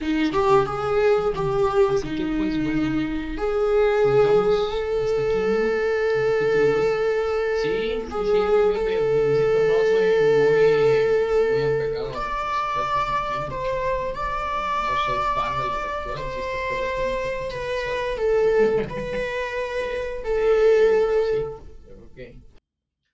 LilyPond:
\new Staff \with { instrumentName = "viola" } { \time 4/4 \tempo 4 = 89 dis'8 g'8 gis'4 g'4 dis'4~ | dis'4 gis'2 a'4~ | a'1 | gis'4 a'2.~ |
a'2 d''2 | c''4 d''2. | c''2 b'4 a'4 | b'2 a'2 | }